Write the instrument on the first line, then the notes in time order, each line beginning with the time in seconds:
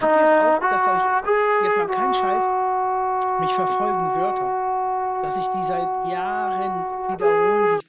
trombone
0.01 D#4
0.61 F#4
1.25 G#4
1.88 F#4
7.20 G#4